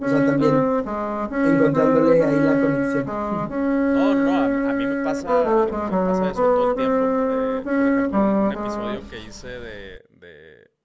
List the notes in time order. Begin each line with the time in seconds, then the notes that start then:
0.00 C#4
0.39 C4
0.84 G#3
1.29 C#4
1.72 C4
2.18 C#4
3.06 G#3
3.48 C#4
5.26 B3
5.43 A3
5.71 G#3
5.90 F#3
6.34 B3
6.75 C4
7.64 C#4
8.11 G3
8.53 G#3